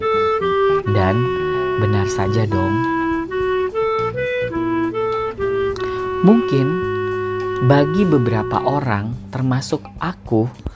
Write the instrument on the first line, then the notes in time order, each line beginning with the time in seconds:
clarinet
0.00 A4
0.40 G4
0.83 F#4
2.48 E4
3.27 F#4
3.71 A4
4.13 B4
4.50 E4
4.91 A4
5.37 G4
5.75 F#4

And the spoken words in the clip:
Dan Benar saja dong. Mungkin bagi beberapa orang, termasuk aku,